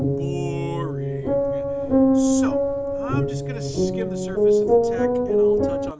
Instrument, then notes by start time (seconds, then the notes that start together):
tuba
0.00 C#3
1.26 C#4
1.90 C4
2.48 C#4
3.12 C#3
3.76 F#3
4.35 G#3
4.68 A#3
4.97 B3
5.27 G#3
5.59 C#4